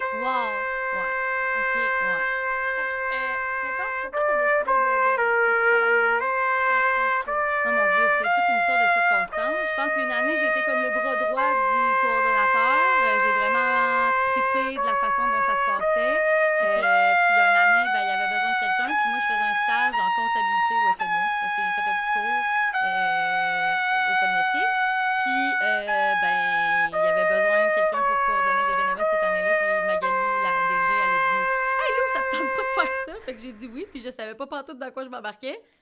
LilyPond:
\new Staff \with { instrumentName = "trumpet" } { \time 4/4 \tempo 4 = 58 c''1 | d''8 c''8 ais'4 c''4 d''4 | f''4 dis''2 c''4~ | c''2~ c''16 cis''4 dis''8.~ |
dis''16 f''4 fis''4 gis''4 ais''8.~ | ais''16 gis''4.~ gis''16 fis''2~ | fis''4 gis''4 dis''4 cis''4 | dis''4 c''2. | }